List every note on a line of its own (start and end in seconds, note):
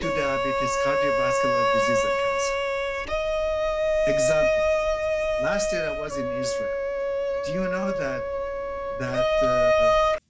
0.01 3.06 C#5
3.07 6.09 D#5
6.09 9.14 C#5
9.14 10.16 D#5